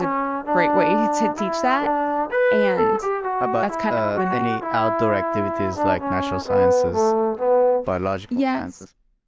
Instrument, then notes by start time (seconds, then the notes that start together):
trombone
0.00 C#4
0.45 D4
1.36 E4
1.83 D4
2.31 B4
2.76 A4
3.01 G4
3.23 F#4
3.68 E4
4.16 F#4
4.61 E4
5.75 D4
5.99 C#4
6.45 B3
6.91 A3
7.37 B3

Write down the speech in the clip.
a great way to teach that. And how about that's kind of uh, any I, outdoor activities like natural sciences, biological yes. sciences?